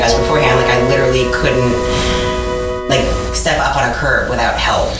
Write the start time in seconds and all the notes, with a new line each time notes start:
0.00 A#3 C#5 E5
0.06 F#4
1.14 B3 B4 D#5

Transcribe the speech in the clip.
guys beforehand, like, I literally couldn't, like, step up on a curb without help.